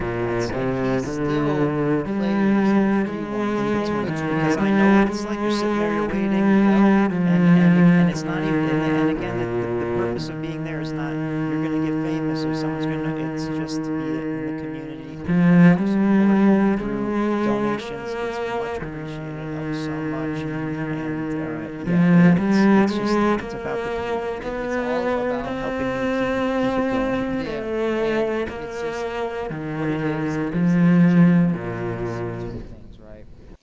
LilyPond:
\new Staff \with { instrumentName = "cello" } { \time 4/4 \tempo 4 = 59 ais,8 c8 d4 g4 gis4 | dis8 g8 gis4 g4 f4 | dis4 ais,4 dis2~ | dis2. f8 g8~ |
g8 gis4 ais4 dis4.~ | dis4. f8 g8 gis8 ais4 | b4 c'2 a4 | ais4 dis4 f4 ais,4 | }